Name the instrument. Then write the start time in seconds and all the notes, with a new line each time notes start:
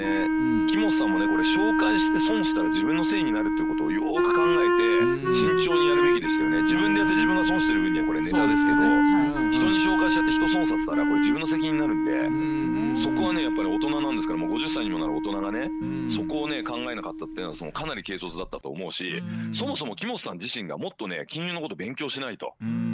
clarinet
0.00 D#4
4.13 F4
5.22 F#4
5.68 F4
6.21 D#4
8.29 D4
9.32 D#4
10.88 D4
11.38 D#4